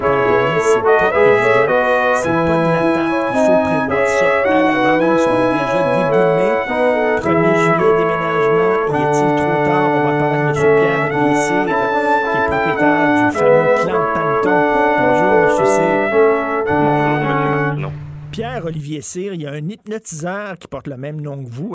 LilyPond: <<
  \new Staff \with { instrumentName = "trumpet" } { \time 4/4 \tempo 4 = 108 cis''4. dis''8 e''4 dis''4 | gis''2. e''4 | fis''4 gis''2 fis''4~ | fis''4 e''4 cis''2 |
fis''2. e''4 | fis''4 a''4. g''8 fis''4 | e''4 cis''4 fis''2 | e''2 fis''2 | }
  \new Staff \with { instrumentName = "horn" } { \time 4/4 gis'4 a'4 b'8 cis''8 b'4~ | b'4. cis''8 dis''4 cis''4~ | cis''8 b'4. cis''2 | b'8 a'8 gis'4 a'2~ |
a'1~ | a'1 | b'4 a'2 b'4~ | b'4 a'2. | }
  \new Staff \with { instrumentName = "trombone" } { \time 4/4 e'4. fis'8 gis'4 fis'4 | e'2 dis'4 gis'4 | fis'4 e'2. | dis'4 e'2. |
d'2. cis'4 | d'4 e'8 d'8 e'4 d'4 | b4 e'4 d'2~ | d'4 cis'4 d'4 cis'4 | }
  \new Staff \with { instrumentName = "tuba" } { \time 4/4 cis'8 b8 a4 gis8 a8 b4 | e4 e'4 c'4 cis'4 | dis'4 e'8 dis'8 cis'8 b8 a4 | b4 e4 a2 |
d2. a4 | d'4 cis'2 d'4 | gis4 a4 d'8 cis'8 b8 a8 | g4 a4 d2 | }
>>